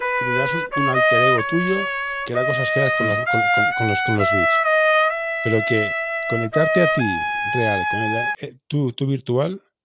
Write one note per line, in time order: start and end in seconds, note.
0.00 0.70 B4
0.71 0.93 C#5
0.93 1.37 D#5
1.37 2.30 C#5
2.33 3.26 D#5
3.26 3.71 F5
3.71 4.18 F#5
4.18 4.64 E5
4.64 5.10 D#5
5.10 6.49 E5
6.52 6.99 D#5
6.99 8.35 G#5